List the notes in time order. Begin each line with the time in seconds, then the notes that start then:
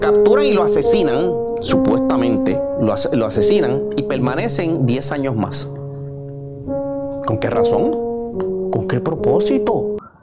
0.00 G#3
0.83 A#3
1.67 C4
2.49 C#4
3.34 G#3
4.17 C#3
6.66 C#4
7.52 A#3
8.33 F#3
9.18 G#3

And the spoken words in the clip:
capturan y lo asesinan, supuestamente, lo, lo asesinan y permanecen 10 años más. ¿Con qué razón? ¿Con qué propósito?